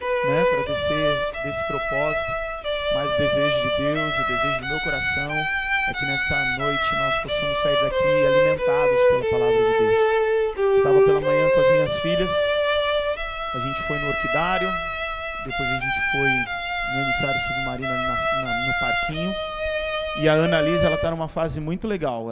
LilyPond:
\new Staff \with { instrumentName = "violin" } { \time 4/4 \tempo 4 = 91 b'4 d''4 e''2 | d''2 e''4 fis''4 | g''4 fis''4 e''4 d''4 | c''4 b'4 a'2 |
g'4 c''4 d''2 | e''2.~ e''8 f''8 | g''4 f''2 e''4 | f''4 dis''2 d''4 | }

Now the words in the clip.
né, para descer desse propósito. Mas o desejo de Deus e o desejo do meu coração é que nessa noite nós possamos sair daqui alimentados pela palavra de Deus. Estava pela manhã com as minhas filhas, a gente foi no orquidário, depois a gente foi no emissário submarino ali na, na, no parquinho. E a Ana Lisa, ela está numa fase muito legal.